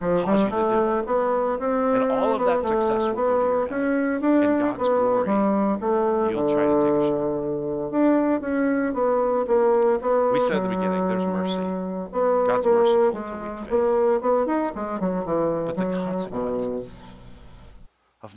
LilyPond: \new Staff \with { instrumentName = "bassoon" } { \time 4/4 \tempo 4 = 114 f8 g8 a4 b4 c'4~ | c'8 b8 a4 b4 cis'4 | d'4 b4 g4 a4 | d2. d'4 |
cis'4 b4 ais4 b4 | fis2. b4 | ais4 gis4 ais4 b8 dis'8 | gis8 fis8 e4 fis4 b,4 | }